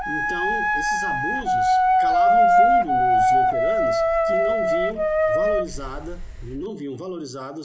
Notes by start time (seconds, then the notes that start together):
0.00 G#5
1.43 F#5
2.13 F5
2.85 F#5
3.51 E5
4.95 D#5